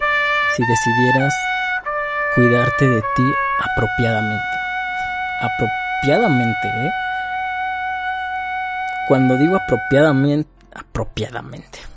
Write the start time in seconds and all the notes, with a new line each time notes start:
0.00 D5
0.60 A5
1.19 F#5
1.84 D5
3.01 C#5
3.63 F#5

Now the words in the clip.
si decidieras cuidarte de ti apropiadamente? Apropiadamente, ¿eh? Cuando digo apropiadamente, apropiadamente,